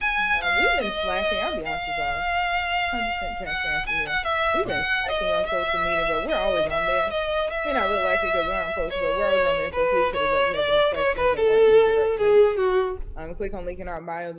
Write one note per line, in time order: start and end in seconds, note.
0.01 0.41 G#5
0.41 0.80 F5
0.80 1.61 D#5
1.65 3.45 F5
3.45 3.86 F#5
3.86 4.06 G#5
4.06 4.24 F#5
4.24 4.64 E5
4.68 5.08 F#5
5.08 5.46 D#5
5.46 6.27 E5
6.28 6.69 D#5
6.69 7.10 E5
7.10 7.50 D#5
7.50 8.90 E5
8.90 9.71 C#5
9.72 10.12 B4
10.13 10.54 C#5
10.54 10.94 D5
10.94 11.15 C#5
11.16 11.36 B4
11.36 12.17 A4
12.17 12.56 G#4
12.56 12.97 F#4